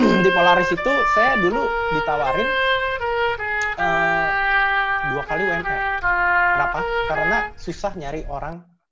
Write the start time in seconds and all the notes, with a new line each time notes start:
0.00 C5
0.76 D5
1.51 A#4
2.25 C5
2.99 A#4
3.38 G#4
3.78 G4
5.26 G#4
5.64 G4
6.01 F4
6.75 A#4
7.13 G#4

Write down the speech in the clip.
di Polaris itu saya dulu ditawarin uh, dua kali UMR. Kenapa? Karena susah nyari orang.